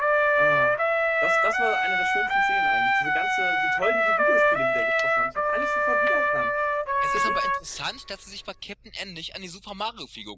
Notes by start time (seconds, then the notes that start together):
0.00 D5
0.78 E5
1.53 F#5
2.29 G5
3.04 F#5
3.81 E5
4.18 D5
4.54 E5
5.35 D5
6.86 C#5